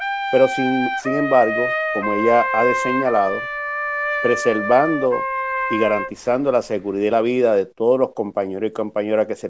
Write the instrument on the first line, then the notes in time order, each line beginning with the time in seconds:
trumpet
0.00 G5
1.04 D#5
2.02 C5
3.06 D5
5.11 C5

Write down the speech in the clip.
pero sin, sin embargo, como ella ha señalado, preservando y garantizando la seguridad y la vida de todos los compañeros y compañeras que se